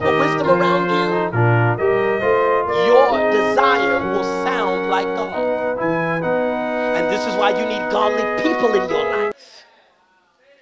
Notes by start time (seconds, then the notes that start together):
0.00 D#3 G4 A#4 D#5
0.43 F3 F4 C5
0.87 A4
1.10 D#4
1.31 A#2 D4 F4 A#4
1.77 G3 G4 A#4 D#5
2.19 A3 F4 C5
2.65 A#3 A#4 D5
3.09 C4 D#4 G#4 D#5
3.54 C#4 F5
3.99 F#3 A#4 F#5
5.32 B3 D#4 B4
5.76 E3 E4 G#5
6.21 B3 D#4 F#5
7.99 G#4 D#5
8.44 F#4
8.87 A#3 G#4 E5
9.12 G#3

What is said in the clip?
the wisdom around you, your desire will sound like God. And this is why you need godly people in your life.